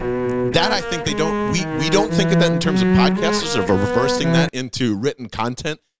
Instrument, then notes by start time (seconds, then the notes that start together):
cello
0.00 B2
0.55 B3
0.78 A#3
1.07 G#3
1.57 D#3
2.08 E3
2.63 F#3
3.16 G#3
3.41 A#3
3.70 B3
4.22 E3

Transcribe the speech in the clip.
that I think they don't we we don't think of that in terms of podcasters of reversing that into written content